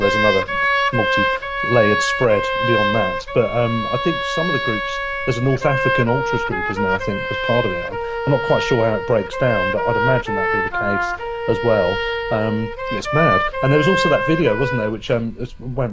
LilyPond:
\new Staff \with { instrumentName = "oboe" } { \time 4/4 \tempo 4 = 129 c''4 cis''4 c''4 cis''4~ | cis''4 c''2 cis''4~ | cis''1 | c''4 ais'4 gis'8 ais'8 c''4~ |
c''4 ais'2. | c''4 ais'4 a'4 f'4 | ais'2.~ ais'8 c''8 | d''4 c''2 b'4 | }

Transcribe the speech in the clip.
there's another multi-layered spread beyond that. But um, I think some of the groups there's a North African ultras group, isn't there? I think as part of it. I'm, I'm not quite sure how it breaks down, but I'd imagine that'd be the case as well. Um, it's mad. And there was also that video, wasn't there, which um, went